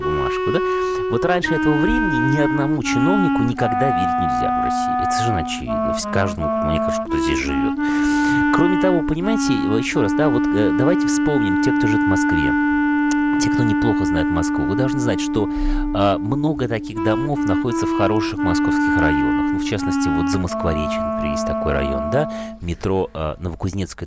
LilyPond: \new Staff \with { instrumentName = "clarinet" } { \time 4/4 \tempo 4 = 85 fis'2 dis'2 | cis'4 b2. | a8 gis8 a4 e'8 cis'8 d'4~ | d'4 cis'4 d'2~ |
d'1~ | d'1 | e'8 d'8 e'4 d'2 | cis'4 a2. | }